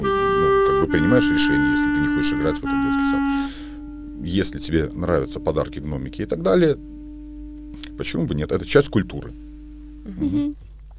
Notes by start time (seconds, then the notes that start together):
0.02 G4
0.87 D4
2.62 C#4
3.48 D4